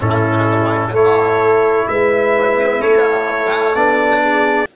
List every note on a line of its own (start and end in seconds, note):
0.00 0.91 A2
0.00 0.94 C#4
0.00 0.91 E4
0.00 0.94 A4
0.91 1.85 A3
0.91 3.74 E4
0.91 1.85 A4
0.91 1.88 C#5
1.88 2.81 G#3
1.88 2.80 B4
1.88 2.81 E5
2.80 3.74 A3
2.80 4.21 A4
2.80 3.75 C#5
3.74 4.66 B3
3.74 4.66 D4
3.74 4.66 D5
4.21 4.66 G#4